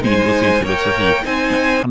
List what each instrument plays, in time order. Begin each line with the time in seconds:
0.00 cello G#3, viola D#4, violin C5 G#5
0.62 cello A#3, viola A#4, violin C#5 G5
1.22 cello C4, viola D#4, violin C5 G#5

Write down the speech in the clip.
bild och sin filosofi. Men han